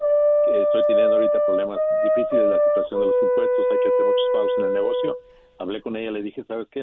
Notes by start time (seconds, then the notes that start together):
0.00 D5
1.73 D#5
2.30 D5
2.92 B4